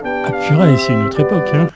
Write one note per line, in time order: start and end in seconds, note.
0.00 0.57 B3
0.00 0.56 D4
0.00 1.44 G4
0.00 0.32 G5
0.32 0.57 F5
0.56 1.12 C4
0.56 1.14 C4
0.56 1.13 E5
1.14 1.69 G3
1.14 1.69 B3
1.14 1.69 D5
1.45 1.69 F4